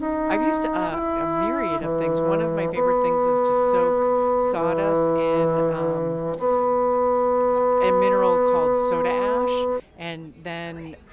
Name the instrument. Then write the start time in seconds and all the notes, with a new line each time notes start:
bassoon
0.00 D#4
0.91 E4
1.81 E3
2.74 B3
4.54 E3
6.38 B3